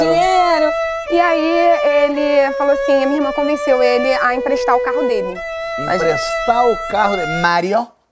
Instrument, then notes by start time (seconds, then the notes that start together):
violin
0.00 E5
1.06 D5
2.15 C#5
3.19 D5
4.27 B4
5.35 E5
6.95 F5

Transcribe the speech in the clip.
dinheiro. E aí ele falou assim, a minha irmã convenceu ele a emprestar o carro dele. Emprestar o carro de Mario.